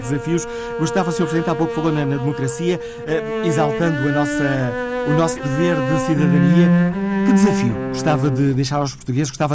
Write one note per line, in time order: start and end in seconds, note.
0.00 3.07 A#3
3.07 3.82 A3
3.82 4.59 D4
4.59 5.36 B3
5.38 6.15 C4
6.16 6.92 F3
6.92 7.69 G3
7.69 8.46 C3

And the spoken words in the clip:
desafios, gostava, Sr. Presidente, há pouco falou na, na democracia, eh, exaltando a nossa, o nosso dever de cidadania. Que desafio gostava de deixar aos portugueses, gostava